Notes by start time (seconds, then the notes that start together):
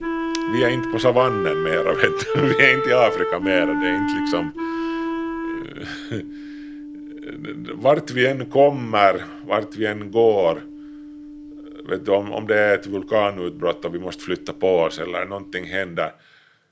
0.00 E4
1.15 G4
2.25 A4
3.38 D4
4.54 E4
5.65 D4